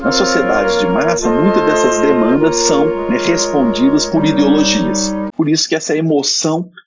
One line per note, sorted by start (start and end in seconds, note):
0.00 0.60 C4
0.00 1.18 F4
0.00 1.18 A#4
0.00 1.19 C#5
0.61 1.20 A#3
1.18 2.37 A3
1.18 4.12 F4
1.18 2.38 C5
1.18 2.37 D#5
2.37 2.94 A#3
2.37 5.30 A#4
2.37 5.30 C#5
2.94 4.12 G#3
4.13 5.30 G3
4.13 5.30 D#4